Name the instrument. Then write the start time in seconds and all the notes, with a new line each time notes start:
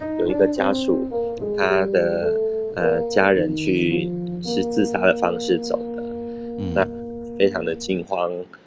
tuba
0.00 D#4
0.29 D4
0.56 C4
1.11 A#3
1.40 G#3
1.67 G3
2.20 A3
2.80 A#3
3.35 D#3
3.90 F3
4.44 A#3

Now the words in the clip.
有一个家属，他的呃家人去是自杀的方式走的，嗯，那非常的惊慌。